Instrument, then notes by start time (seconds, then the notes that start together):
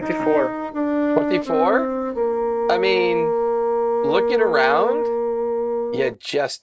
bassoon
0.00 D#4
0.73 D4
1.45 C4
2.14 A#3